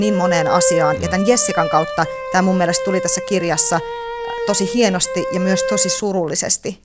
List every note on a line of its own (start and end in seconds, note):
0.00 1.00 C5
1.02 2.02 D5
2.02 3.49 C5
3.49 4.99 A#4
5.03 6.00 C5